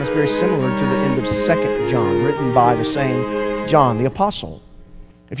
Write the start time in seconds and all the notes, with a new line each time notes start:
0.00 A#3 D#4 G#4 B4
0.28 G#3
0.57 G3 D#4 A#4 C#5
1.16 G#3 G#4 C5
1.78 C#3 F4 A#4
2.33 D#3 D#4 G4
2.92 G#3 G#4 C5